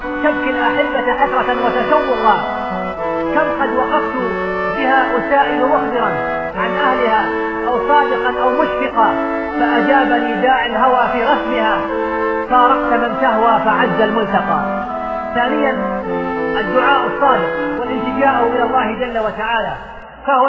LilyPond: <<
  \new Staff \with { instrumentName = "flute" } { \time 4/4 \tempo 4 = 101 b'2 d''2 | e''4. d''8 cis''4. d''8 | e''4 fis''4 e''4 d''4 | cis''2 d''4 e''4 |
fis''2 e''4 d''4 | c''4 d''4 e''4 d''4~ | d''4 e''4 c''4 a'4 | b'2 a'2 | }
  \new Staff \with { instrumentName = "oboe" } { \time 4/4 fis'2 b'2~ | b'4 a'8 gis'8 a'2~ | a'2 gis'4 a'4~ | a'4 cis''4 b'4 a'4~ |
a'2 b'2 | a'4 g'8 f'8 e'4 a'4 | g'8 f'8 e'2 a'4~ | a'4 gis'4 e'2 | }
  \new Staff \with { instrumentName = "clarinet" } { \time 4/4 d'2 fis'2 | b4 e'2 fis'4 | e'4 d'8 cis'8 b4 fis'4 | e'4 fis'2 e'4 |
d'2 b4 e'4~ | e'4 d'4 c'2 | b2 a8 b8 c'4 | f'4 e'8 d'8 c'2 | }
  \new Staff \with { instrumentName = "bassoon" } { \time 4/4 b2~ b8 c'8 b8 a8 | gis8 fis8 e4 a4 fis4 | cis4 d4 e4 fis8 gis8 | a4 ais4 b4 cis'4 |
d'2 gis2 | a4 b4 c'4 f4 | g4 gis4 a8 g8 f8 e8 | d4 e4 a,2 | }
>>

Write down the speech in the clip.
تبكي الأحبة حسرة وتشوقا. كم قد وقفت بها أسائل مخبرا عن أهلها أو صادقا أو مشفقا فأجابني داعي الهوى في رسمها. فارقت من تهوى فعز الملتقى. ثانيا الدعاء الصادق والالتجاء إلى الله جل وتعالى فهو